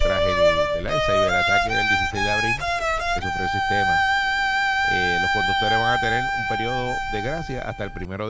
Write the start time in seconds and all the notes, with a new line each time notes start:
0.00 D5
0.88 D#5
1.28 F5
1.69 G5
2.15 G#5
2.60 F5
2.80 E5
2.99 F5
3.20 G5